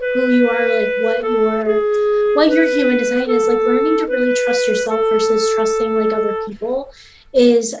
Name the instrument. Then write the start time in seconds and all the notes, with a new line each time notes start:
clarinet
0.00 B4
1.22 A4
1.65 G#4
2.47 B4
3.27 A4
4.08 B4
4.88 A4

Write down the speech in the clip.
who you are like what your what your human design is like learning to really trust yourself versus trusting like other people is